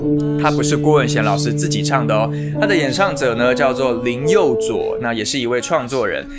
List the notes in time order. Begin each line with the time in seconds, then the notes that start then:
0.00 D3
2.54 D4
2.93 C#4
3.38 B3
4.21 A3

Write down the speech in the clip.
他不是郭文贤老师自己唱的哦，他的演唱者呢叫做林佑佐，那也是一位创作人。